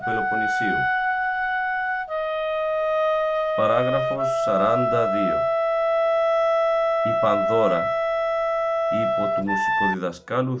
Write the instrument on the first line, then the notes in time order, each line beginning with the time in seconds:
clarinet
0.00 F#5
2.07 D#5
4.17 E5
9.46 A5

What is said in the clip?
Πελοποννησίου. Παράγραφος 42 Η Πανδώρα υπό του μουσικοδιδασκάλου